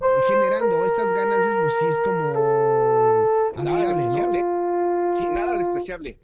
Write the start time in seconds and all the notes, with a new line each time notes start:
0.01 C5
0.60 A#4
2.34 A4
3.57 F4